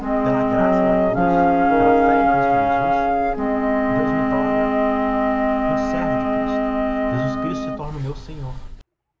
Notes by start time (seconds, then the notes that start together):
0.00 G#3 C4 G#4 D#5
0.57 F#3
1.11 F3 C#4 F5
1.68 D#3
2.24 C#3
3.35 G#3 C4 D#5